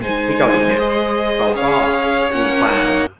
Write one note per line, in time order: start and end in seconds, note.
0.00 1.54 G#3
0.00 0.78 D#4
0.00 1.55 C5
0.00 0.77 G#5
0.77 2.30 G#4
0.77 1.54 D#5
1.54 2.31 C#4
1.54 3.07 C#5
1.54 2.31 F5
2.30 3.07 A#3
2.30 2.69 C#4
2.30 3.07 F#5
2.70 3.07 D#4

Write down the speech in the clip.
ที่เกาหลีเนี่ยเขาก็มีความ